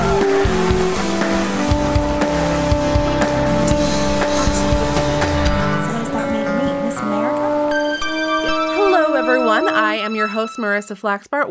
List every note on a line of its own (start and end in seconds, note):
0.00 0.47 G4
0.47 0.97 F#4
0.99 1.47 E4
1.47 5.97 D4
5.99 6.99 C#4
6.99 7.99 D4
7.99 9.97 D#4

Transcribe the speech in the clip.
Hello, everyone. I am your host, Marissa Flaxbart.